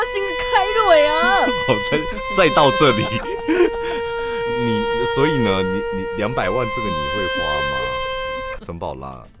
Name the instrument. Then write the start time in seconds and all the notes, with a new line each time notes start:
oboe
0.00 B4
2.15 C5
3.23 A#4
6.41 C5